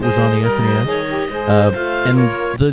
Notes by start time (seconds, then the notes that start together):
0.00 G#3 G#4 C5 D#5
0.41 G3 A#4
0.65 C5
0.83 D#3 G#4 C#5
1.09 G4
1.30 G#3 G#4 C5
1.73 A3 F4 F5
2.11 A#3 A#4 C#5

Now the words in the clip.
was on the SNES. Uh, and the